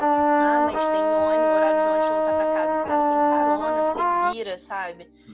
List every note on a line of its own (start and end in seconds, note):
0.00 0.72 D4
0.73 2.88 D#4
2.88 3.59 D4
3.59 3.95 D#4
3.97 4.33 F4